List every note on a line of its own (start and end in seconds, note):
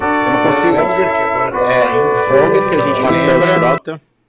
0.00 0.74 D4
0.00 0.74 F#4
0.00 1.51 A4
0.00 0.75 D5
0.76 1.53 C#4
0.76 1.51 E4
0.76 1.52 E5
1.51 1.90 B3
1.51 2.27 F#4
1.51 3.78 B4
1.51 3.06 D5
1.90 2.27 A3
2.27 2.64 G3
2.27 3.78 G4
2.64 3.02 F#3
3.06 3.78 E3
3.06 3.78 E5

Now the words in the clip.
eu não O consigo. Folger, que agora tá É, saindo. Folger, novo que a da- gente Marcel lembra. Schrotter.